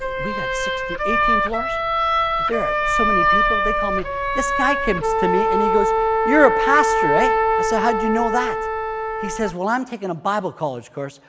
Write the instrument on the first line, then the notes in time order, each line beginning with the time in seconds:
oboe
0.00 C5
0.98 D5
1.52 E5
2.51 D5
4.04 C#5
5.01 A4